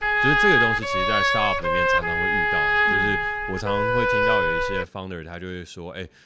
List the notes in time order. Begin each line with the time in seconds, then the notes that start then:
0.01 G#4
0.81 C#5
1.63 C5
2.01 G#4
3.65 B4